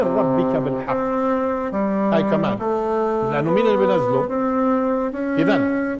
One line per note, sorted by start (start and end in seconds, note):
0.00 0.86 C3
0.86 1.71 C4
1.71 2.57 G3
2.58 3.44 A3
3.45 4.28 B3
4.28 5.12 C4
5.12 5.98 C#4